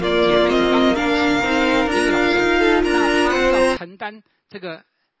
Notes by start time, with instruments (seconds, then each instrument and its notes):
0.00 viola A#3, cello A#3, violin F4 D5
0.47 viola C4, violin D#5
0.95 viola D4, violin A#4 F5
1.43 cello C4, viola D#4
1.86 cello D4, viola F4, violin A#5
2.10 violin F5
2.38 cello D#4
2.58 violin A4
2.83 cello D4, violin A#4 A#5
3.29 cello C4, violin C5 F#5
3.53 violin A#5